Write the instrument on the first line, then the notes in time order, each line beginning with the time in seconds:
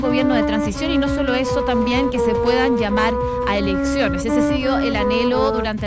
bassoon
0.00 D4
0.73 C#4
1.41 B3
2.14 A#3
2.88 B3
3.53 C#4
4.26 D4
4.59 C#4
4.96 B3
5.30 A3